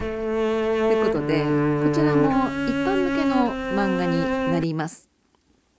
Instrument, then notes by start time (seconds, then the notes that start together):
cello
0.00 A3
1.15 D3
2.32 C#4
3.46 C4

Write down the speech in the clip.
ということでこちらも一般向けの漫画になります。